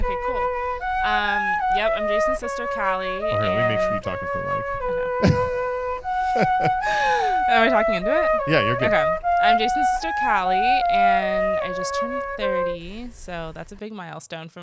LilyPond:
\new Staff \with { instrumentName = "flute" } { \time 4/4 \tempo 4 = 150 b'2 fis''4 gis''4 | fis''8 e''8 dis''4 cis''2 | dis''2 cis''2 | b'2. fis''4~ |
fis''4 gis''4 fis''4 e''4 | dis''4 cis''4 dis''4 f''4 | fis''4 gis''4 fis''4 f''4 | dis''4 cis''2 c''4 | }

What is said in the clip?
Okay, cool. Um, yep, I'm Jason's sister, Callie. Oh, here, let me make sure you're talking to the mic. Okay. Am I talking into it? Yeah, you're good. Okay. I'm Jason's sister, Callie, and I just turned 30, so that's a big milestone for